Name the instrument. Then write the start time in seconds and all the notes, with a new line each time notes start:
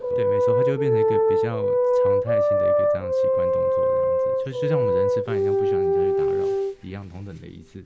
horn
0.00 B4
0.75 A4
1.50 B4
2.25 D5
3.00 C5
4.51 B4
5.26 G4